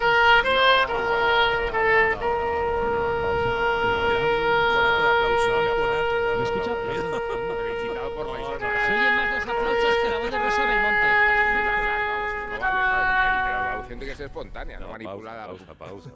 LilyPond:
\new Staff \with { instrumentName = "oboe" } { \time 4/4 \tempo 4 = 138 ais'4 c''4 ais'2 | a'4 ais'2.~ | ais'1~ | ais'1~ |
ais'2.~ ais'8. gis'16~ | gis'4.~ gis'16 ais'2 gis'16~ | gis'1~ | gis'4 fis'2. | }